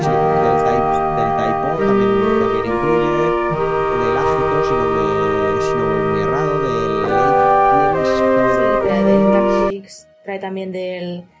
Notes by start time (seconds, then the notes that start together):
0.00 D#3 A#3 G4 D#5
1.76 G3 G4 A#4
2.20 A3
2.63 A#3 F4 D5
3.50 D#3 G4 D#5
7.07 B3 D5 G5
7.93 C4 C5 D#5
8.80 G3 A#4 D5
9.28 F4